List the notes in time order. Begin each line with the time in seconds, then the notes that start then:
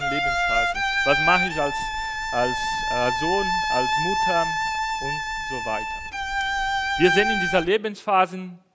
0.00 F5
0.74 G5
1.50 A5
6.11 G5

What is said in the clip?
Lebensphase? Was mache ich als, als äh, Sohn, als Mutter und so weiter? Wir sind in dieser Lebensphasen,